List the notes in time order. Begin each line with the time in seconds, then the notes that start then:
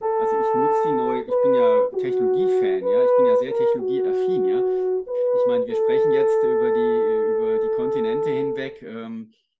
0.01 A4
1.28 B4
1.92 F#4
2.81 B4
3.47 A#4
3.78 F#4
5.07 B4
5.68 A4